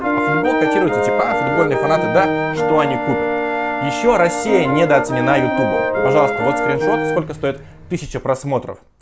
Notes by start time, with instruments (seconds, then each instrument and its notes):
0.00 tuba D4, trombone F4, horn A#4, trumpet F5
0.42 tuba D#4, trombone D#4, trumpet G5
0.64 trombone D4
0.85 tuba G#3, trombone D#4, horn C5, trumpet F5
1.27 tuba A#3, trombone D4, horn A#4
1.52 tuba G#3
1.70 tuba G3, trombone D#4, trumpet G5
1.92 tuba F3
2.14 tuba D#3
2.55 tuba A#3, trombone D4, trumpet F5
4.46 tuba C4, trombone D#4
4.64 tuba D4, trombone F4
4.88 tuba A#3, trombone D4
5.07 trombone D#4, tuba D#4, trumpet G5
5.30 tuba D4
5.49 tuba C4, horn C5
5.71 tuba A#3
5.93 tuba G#3, trumpet F5
6.35 tuba A#3, trombone D4, horn A#4
6.78 tuba D#3, trombone A#3, trumpet G5